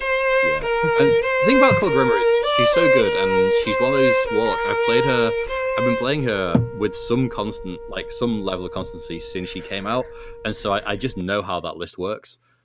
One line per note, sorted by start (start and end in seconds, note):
0.00 0.60 C5
0.61 1.21 A#4
1.21 1.82 C5
1.85 2.43 A#4
2.43 2.72 D5
2.72 3.02 C5
3.02 3.62 A#4
3.65 4.25 C5
4.25 5.46 A#4
5.47 6.07 C5
6.07 11.21 A#4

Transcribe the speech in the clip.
that. Yeah. And the thing about Kolgrima is she's so good and she's one of those warlocks. I've played her, I've been playing her with some constant, like some level of constancy since she came out. And so I, I just know how that list works.